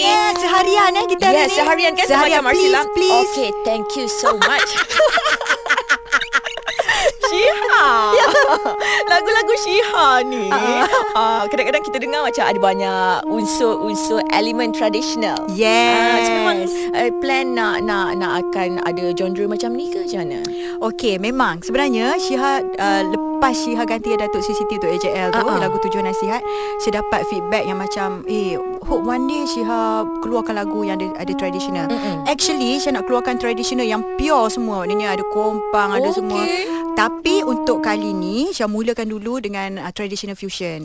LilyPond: \new Staff \with { instrumentName = "saxophone" } { \time 4/4 \tempo 4 = 50 f'4 fis'4 gis'2 | ais'2 gis'2~ | gis'2 ais'4 dis'4~ | dis'4 f'2.~ |
f'2 fis'4 dis'4 | gis'4 a'4 gis'4. fis'8 | e'4. dis'8 cis'4 fis'4~ | fis'4 gis'4 fis'8 e'8 dis'4 | }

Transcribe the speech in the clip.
Yeah, seharian eh kita hari Yes, ni. seharian kan seharian, temankan Marsila. please, please. Okay, thank you so much. Syiha Lagu-lagu Syiha ni. Uh, Kadang-kadang kita dengar Macam ada banyak Unsur-unsur Elemen tradisional. Yes. Ah, so memang uh, Plan nak Nak nak akan Ada genre macam ni ke Macam mana? Okey, memang. Sebenarnya Syiha uh, lepas Syiha ganti Datuk Sri Siti untuk AJL tu ah. lagu tujuan nasihat, saya dapat feedback yang macam eh hope one day Syiha keluarkan lagu yang ada ada traditional. Mm-mm. Actually saya nak keluarkan traditional yang pure semua. Maknanya ada kompang, ada Okey. semua. Tapi untuk kali ni Syah mulakan dulu dengan uh, traditional fusion.